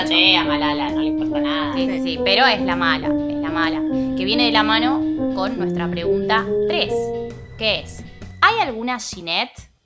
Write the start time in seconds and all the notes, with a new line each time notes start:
0.00 D#4
0.44 D4
0.87 D#4
1.30 D4
1.72 C4
2.16 B3
2.57 C4
3.04 D4
3.47 D#4
3.88 C4
4.31 D4
4.73 D#4
5.17 C4
5.56 F3
6.03 G3
6.44 G#3
6.87 A#3